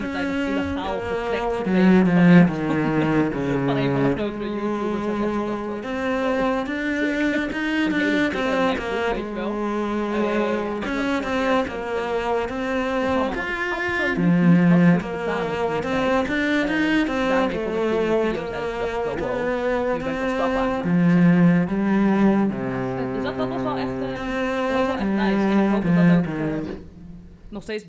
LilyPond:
\new Staff \with { instrumentName = "cello" } { \time 4/4 \tempo 4 = 72 cis'4 ais4 fis8 f8 dis4 | cis4 gis2 c'4 | d'4 dis'8 d'8 c'8 ais8 gis4~ | gis4 cis'8 c'8 ais4 c'4 |
f'4 f4 ais4 c'8 d'8 | dis'8 c'8 a4 ais4 b4 | c'4 f4 g4 c4~ | c4 c'4 g4 f8 dis8 | }